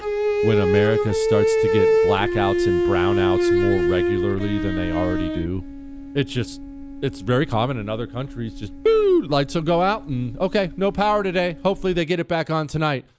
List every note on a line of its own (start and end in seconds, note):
0.00 1.09 G#4
1.09 2.18 A4
2.19 4.37 F4
4.39 5.45 D#4
5.45 12.00 C#4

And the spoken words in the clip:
when America starts to get blackouts and brownouts more regularly than they already do. It's just it's very common in other countries. Just boo, lights will go out and okay, no power today. Hopefully they get it back on tonight.